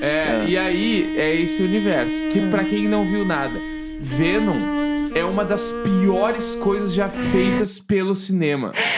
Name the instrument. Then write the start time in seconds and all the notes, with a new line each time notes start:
viola
0.00 D#4
4.10 D4
5.10 A#3
7.14 B3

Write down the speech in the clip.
É, Ah. e aí é esse universo. Que Ah. pra quem não viu nada, Venom é uma das piores coisas já feitas pelo cinema.